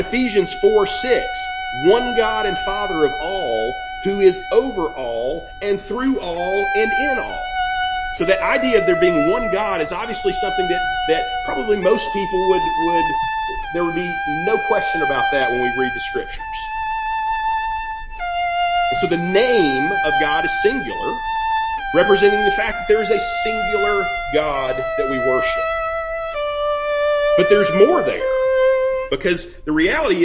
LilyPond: \new Staff \with { instrumentName = "violin" } { \time 4/4 \tempo 4 = 66 fis''1~ | fis''2. g''4 | fis''4 e''2 fis''4~ | fis''4 a''2 g''4~ |
g''2 a''2 | f''4 g''2 a''4 | g''4 f''2 e''4~ | e''4 d''2 c''4 | }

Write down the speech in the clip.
Ephesians 4, 6, one God and Father of all who is over all and through all and in all. So that idea of there being one God is obviously something that, that probably most people would, would, there would be no question about that when we read the scriptures. And so the name of God is singular, representing the fact that there is a singular God that we worship. But there's more there because the reality